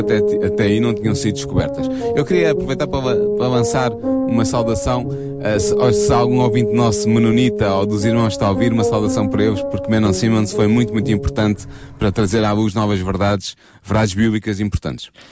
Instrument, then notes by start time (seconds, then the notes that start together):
tuba
0.00 G#3
1.04 C#3
1.53 C#4
1.77 C4
2.00 A#3
2.30 G#3
2.54 F#3
3.03 G#3
3.52 A#3
4.02 C4
4.55 C#4
5.02 C#3
5.54 G#3
8.00 C#4
8.54 C4
8.78 A#3
9.04 C4
9.52 C#4
10.04 F#3
10.51 G#3
11.02 C#3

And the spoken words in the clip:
até, até aí não tinham sido descobertas. Eu queria aproveitar para, para lançar uma saudação Uh, se, se, algum ouvinte nosso menonita ou dos irmãos está a ouvir, uma saudação para eles, porque Menon Simmons foi muito, muito importante para trazer à luz novas verdades, verdades bíblicas importantes.